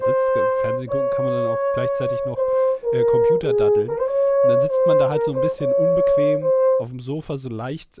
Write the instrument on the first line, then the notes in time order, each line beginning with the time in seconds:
horn
0.00 C5
0.87 C#5
2.35 C5
2.82 A#4
3.42 G#4
3.87 A#4
3.98 C5
4.07 C#5
4.69 C5
5.11 A#4
5.33 C5
5.58 C#5
6.41 C5